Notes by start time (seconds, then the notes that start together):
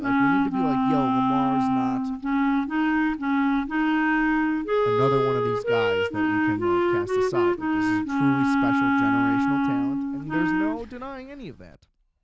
0.00 C#4
0.49 C4
2.20 C#4
2.67 D#4
3.18 C#4
3.67 D#4
4.64 G#4
5.63 A#4
6.10 D#4
6.58 F4
7.05 F#4
7.31 F4
7.57 D#4
8.04 C#4
10.26 D#4